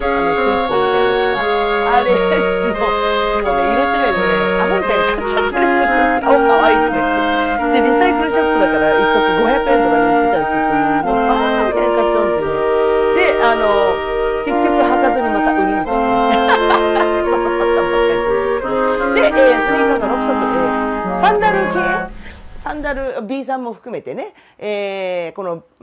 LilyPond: <<
  \new Staff \with { instrumentName = "flute" } { \time 4/4 \tempo 4 = 87 f''4 fis''4 f''4 dis''4~ | dis''4 f''4 dis''2 | f''4 g''4 f''2 | g''2 f''4 g''4 |
f''8 dis''8 d''4 dis''2~ | dis''4 f''4 g''4 f''4 | dis''4 cis''2 c''4 | ais'4 gis'2 cis''4 | }
  \new Staff \with { instrumentName = "oboe" } { \time 4/4 cis''1 | c''4 cis''2 c''8 ais'8 | gis'4 ais'4 c''4 ais'4~ | ais'1 |
c''4 ais'2.~ | ais'2. c''4~ | c''4 ais'2 dis'8 f'8 | g'4 dis'2 gis'8 fis'8 | }
  \new Staff \with { instrumentName = "clarinet" } { \time 4/4 gis'4 fis'4 gis'4 ais'4 | gis'2 ais'4 gis'8 fis'8 | f'8 dis'8 cis'8 dis'4. d'4 | dis'2 d'4 dis'8 d'8 |
c'4 f'4 g'2~ | g'4 f'4 dis'4 c'4 | f'2~ f'8 g'8 gis'4 | dis'8 cis'8 c'4. ais8 gis4 | }
  \new Staff \with { instrumentName = "bassoon" } { \time 4/4 cis'8 c'8 ais4 gis4 fis4 | gis4 cis4 fis4 gis4 | cis'8 c'8 ais4 gis4 ais4 | dis2 ais4 dis'4 |
a4 ais4 dis2~ | dis4 d'4 dis'4 a4~ | a4 ais2 c'8 cis'8 | dis'8 dis8 gis4. fis8 f4 | }
>>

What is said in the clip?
あの、スリッポンみたいなやつとか。あれの、もうね、色違いでね、アホみたいに買っちゃったりするんですよ。お、可愛いとか言って。で、リサイクルショップだから一足500円とかで売ってたりするとね、もうバーカみたいに買っちゃうんですよね。で、あの、結局履かずにまた売るみたいなね。そのパターンばっかりなんですけど。で、えー、スニーカーが6足、えー、サンダル系 サンダル、B さんも含めてね、えー、この、